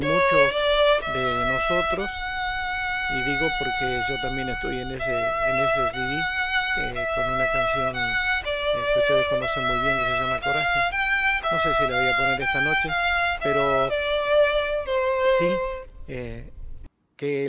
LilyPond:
\new Staff \with { instrumentName = "violin" } { \time 4/4 \tempo 4 = 121 cis''4 d''4 e''2 | fis''1~ | fis''2 e''2 | fis''2 e''2 |
fis''4 d''2 e''4~ | e''4 f''4 g''4 e''4 | f''4 g''4 f''4 e''4 | d''2 c''2 | }